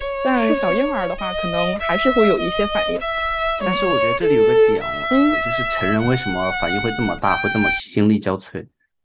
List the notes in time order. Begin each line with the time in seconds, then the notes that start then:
0.00 C#5
1.18 D#5
1.80 E5
2.37 D#5
3.00 E5
3.60 C#5
4.20 A4
4.80 E5
5.98 F#5
7.23 G5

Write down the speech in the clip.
但小婴儿的话，可能还是会有一些反应。但是我觉得这里有个点哦，嗯，就是成人为什么反应会这么大，会这么心力交瘁？